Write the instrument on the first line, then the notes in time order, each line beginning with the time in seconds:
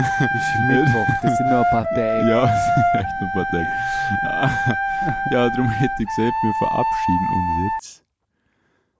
flute
0.00 G5
1.21 F5
1.83 E5
2.41 F5
3.01 G5
6.05 A5